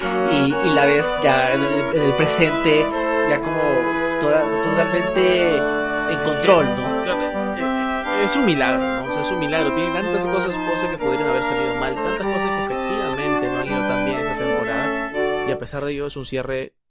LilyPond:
<<
  \new Staff \with { instrumentName = "violin" } { \time 4/4 \tempo 4 = 123 fis'4 cis''4 d''4 cis''4 | d''4 e''8 d''8 c''4 b'4~ | b'4 cis''2 d''4~ | d''2.~ d''8 e''8~ |
e''8 f''4 e''8 f''8 g''4.~ | g''8 a''8 g''8 a''4 f''4.~ | f''8 ais''4. a''2 | g''4 e''8 d''8 e''4 d''4 | }
  \new Staff \with { instrumentName = "oboe" } { \time 4/4 cis'4 fis'4. b'4 ais'8 | b'2 a'4 gis'4~ | gis'4 a'4. g'8 fis'4~ | fis'4. g'2~ g'8~ |
g'2.~ g'8 c''8~ | c''4 ais'8 c''4 ais'4.~ | ais'8 c''8 d''4 dis''4 d''8 c''8 | b'4 a'2. | }
  \new Staff \with { instrumentName = "saxophone" } { \time 4/4 ais4 cis'4 b4 e'4 | fis'4 e'2.~ | e'2 a2~ | a4. b8 c'8 d'8 b8 c'8~ |
c'8 d'4 c'4 d'4 e'8~ | e'8 f'4 dis'4 d'4.~ | d'4 g'2 fis'4 | d'4. cis'16 b16 cis'4 fis'4 | }
  \new Staff \with { instrumentName = "bassoon" } { \time 4/4 fis4 ais4 b4 cis'4 | b8 a8 gis4 a4 e4~ | e4 a8 g8 fis8 e8 d4~ | d4. g8 a8 b8 g8 c'8~ |
c'8 b4 c'4 b4 c'8~ | c'8 f2 ais4.~ | ais8 a8 g4 c'4 d'4 | g4 a2 d4 | }
>>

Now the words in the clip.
y, y, la ves ya en el, en el presente, ya como toda, totalmente en control, ¿no? Es un milagro, ¿no? O sea, es un milagro. Tiene tantas cosas pose que podrían haber salido mal, tantas cosas que efectivamente no han ido tan bien esta temporada, y a pesar de ello es un cierre